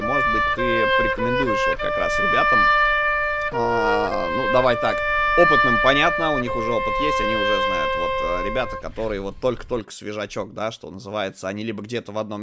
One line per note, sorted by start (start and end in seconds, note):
0.00 0.57 D5
0.57 1.16 C5
1.17 1.45 B4
1.45 1.75 C5
1.78 3.52 D5
3.52 4.09 A#4
4.09 4.67 C5
4.67 6.44 D5
6.45 8.80 C5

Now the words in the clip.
Может быть, ты порекомендуешь вот как раз ребятам, а, ну, давай так, Опытным понятно, у них уже опыт есть, они уже знают. Вот э, ребята, которые вот только-только свежачок, да, что называется, они либо где-то в одном